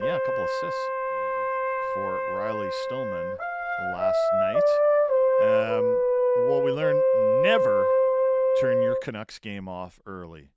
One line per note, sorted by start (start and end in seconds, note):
0.00 3.39 C5
3.39 3.96 F5
3.98 4.54 E5
4.54 5.09 D5
5.09 5.66 C5
5.66 6.79 B4
6.80 9.06 C5